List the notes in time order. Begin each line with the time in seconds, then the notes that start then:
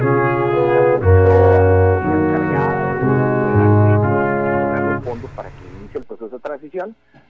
0.00 C#3 C#4 F4 G#4
0.52 B3
1.01 F#2 A#3 C#4 F#4
2.01 D#3 F#3 A#3
2.49 C#3
3.01 C3 G#3 D#4
3.53 G#2
4.02 C#3 C#4 F4